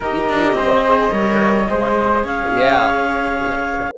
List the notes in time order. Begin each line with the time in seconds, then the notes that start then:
0.00 D#4 G4 A#4 D#5
0.29 D4
0.53 C4 C5
0.85 G#4
1.10 G3 A#4 C#5
1.69 G#3 G#4 C5
2.23 C#4 C#5 F5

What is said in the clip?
E- either way. sugar. I, I, watched one about sugar. Yeah. about Sugar.